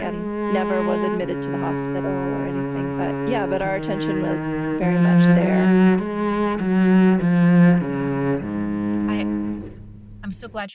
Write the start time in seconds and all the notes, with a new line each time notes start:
0.00 G#3
1.20 C#3
3.62 D#3
4.81 F3
5.42 F#3
5.98 G#3
6.59 F#3
7.21 F3
7.80 C#3
8.41 G#2